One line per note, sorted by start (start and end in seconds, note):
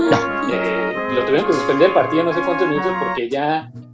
0.00 0.25 A#3
0.00 0.93 C#4
0.00 0.45 F4
0.00 0.50 C#5
0.27 0.50 G#3
0.49 0.95 F#3
0.49 0.94 A#4
0.49 1.40 D#5
0.93 1.40 G#3
0.93 1.38 C4
0.93 2.29 G#4
1.39 2.29 C#3
1.39 2.74 F4
1.39 2.28 C#5
2.28 2.73 C#4
2.28 3.18 C#5
2.28 2.73 G#5
2.73 3.18 F#3
2.73 2.94 F#4
2.73 3.18 A#5
2.94 3.16 F4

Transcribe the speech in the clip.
Eh, lo tuvieron que suspender el partido no sé cuántos minutos porque ya,